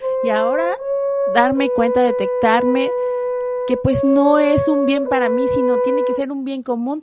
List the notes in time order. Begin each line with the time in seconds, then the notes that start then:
0.00 C5
0.78 C#5
1.55 B4
3.89 C#5
5.05 B4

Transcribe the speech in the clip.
Y ahora darme cuenta, detectarme que pues no es un bien para mí, sino tiene que ser un bien común,